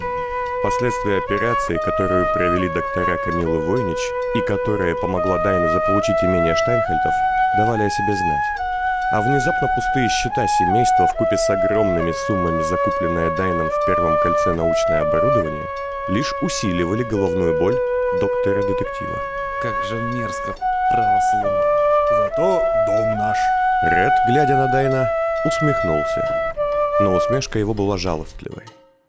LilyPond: \new Staff \with { instrumentName = "flute" } { \time 4/4 \tempo 4 = 70 b'4. cis''8 dis''4 cis''4 | b'2 dis''4 e''4 | fis''4 gis''4 fis''2 | gis''8 fis''8 e''4 cis''2 |
d''4 e''8 d''8 cis''2 | b'2 cis''2 | fis''4 d''4 e''4 fis''4~ | fis''4 e''2 d''4 | }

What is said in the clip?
Последствия операции, которую провели доктора Камилы Войнич и которая помогла Дайну заполучить имение Штайнхальтов, давали о себе знать. А внезапно пустые счета семейства в купе с огромными суммами, закупленное Дайном в первом кольце научное оборудование, лишь усиливали головную боль доктора-детектива. Как же мерзко, право. Зато дом наш. Ред, глядя на Дайна, усмехнулся. Но усмешка его была жалостливой.